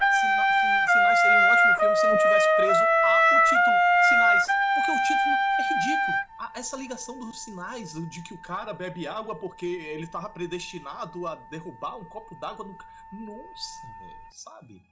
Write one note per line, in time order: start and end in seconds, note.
0.00 0.87 G5
0.87 1.77 F5
1.78 2.67 D#5
2.67 3.54 E5
3.54 4.44 F5
4.47 6.26 G5
6.26 14.32 A5